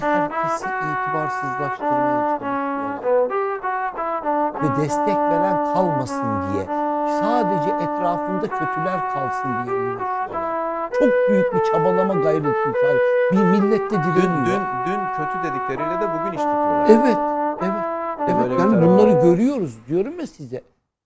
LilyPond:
\new Staff \with { instrumentName = "trombone" } { \time 4/4 \tempo 4 = 99 d'8 e'8 fis'2 d'4 | cis'4 b8 g'8 fis'8 e'8 d'8 cis'8 | d'2 cis'4 d'4~ | d'2 fis'2 |
g'8 fis'8 e'4 b'4 a'4 | g'8 a'8 b'4 a'8 g'8 fis'4~ | fis'2 e'4 d'4~ | d'4 e'4 d'8 c'8 b4 | }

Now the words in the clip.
herkesi itibarsızlaştırmaya çalışıyorlar. Ve destek veren kalmasın diye sadece etrafında kötüler kalsın diye uğraşıyorlar. Çok büyük bir çabalama gayretin sahibi. Bir millet de Dün, direniyor. dün, dün kötü dedikleriyle de bugün iş tutuyorlar. Evet, evet. Evet, böyle yani bunları var. görüyoruz diyorum ya size.